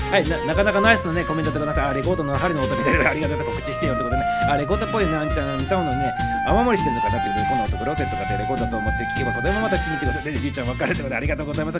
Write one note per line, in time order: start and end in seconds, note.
0.00 0.25 G#4
0.27 0.52 A#4
0.52 1.02 C5
1.02 1.53 C#5
1.53 2.04 D#5
2.08 2.57 C#5
2.57 3.07 C5
3.07 3.58 A#4
3.60 4.10 D#5
4.10 4.59 F5
4.59 5.61 D#5
5.65 6.15 F#5
6.15 6.66 G5
6.69 7.15 A5
7.15 7.67 G5
7.72 8.70 F#5
8.70 10.24 G5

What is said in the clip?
はいな、なかなかナイスなね、コメントでございます。あ、レコードの針の音みたいで、ありがとうと告知してよってことでね、あ、レコードっぽいね、アンチさんの見たものにね、雨漏りしてるのかなってことで、この音、クローゼットかってレコードだと思って聞けば、これもまたチミってことで、りゅうちゃん分かるってことで、ありがとうございます。